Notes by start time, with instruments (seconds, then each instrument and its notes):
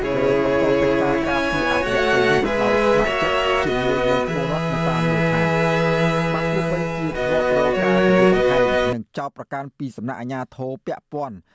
0.00 cello C#3 E4, violin G#4 C#5
1.22 cello C#4, violin C#5 G#5
1.53 cello B3
1.81 cello A3 F#4, violin F#5
2.43 cello G#3 G#4, violin B4 E5
3.04 cello A#3 F#4, violin C#5
3.66 cello B3, violin B4 D#5
4.26 cello E3 G#4, violin E5
7.12 cello B3 F#4, violin D#5
7.73 cello F#3, violin A#4 C#5
8.33 cello B3, violin B4 D#5